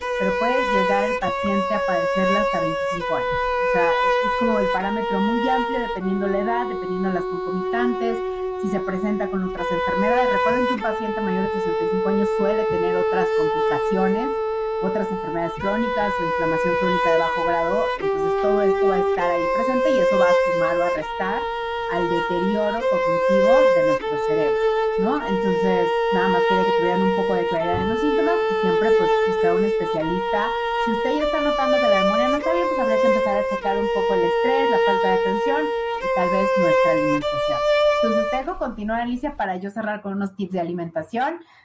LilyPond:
\new Staff \with { instrumentName = "violin" } { \time 4/4 \tempo 4 = 50 b'4 cis''4. b'4. | ais'4 fis'2. | b'4 a'2.~ | a'4 b'2 g'4 |
c''4. ais'4. c''4 | a'4 ais'2 a'4~ | a'4 ais'4 d''4 c''4 | ais'2 c''4 d''4 | }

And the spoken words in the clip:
pero puede llegar el paciente a padecerla hasta 25 años. O sea, es como el parámetro muy amplio dependiendo la edad, dependiendo las concomitantes, si se presenta con otras enfermedades. Recuerden que un paciente mayor de 65 años suele tener otras complicaciones, otras enfermedades crónicas o inflamación crónica de bajo grado. Entonces, todo esto va a estar ahí presente y eso va a sumar o a restar al deterioro cognitivo de nuestro cerebro, ¿no? Entonces, nada más quería que tuvieran un poco de claridad en los síntomas y siempre pues buscar un especialista. Si usted ya está notando que la memoria no está bien, pues habría que empezar a checar un poco el estrés, la falta de atención y tal vez nuestra alimentación. Entonces, te dejo continuar, Alicia, para yo cerrar con unos tips de alimentación,